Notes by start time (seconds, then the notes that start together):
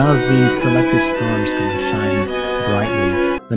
0.00 D#4 F#4 B4 F#5
0.59 E4 G#5
1.13 D#4 F#4 A5
1.71 C#4
1.99 C#5
2.25 B3 D#5 G#5
2.82 C#4 F4 C#5
3.11 B4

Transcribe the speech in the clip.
as these selective stars kind of shine brightly, the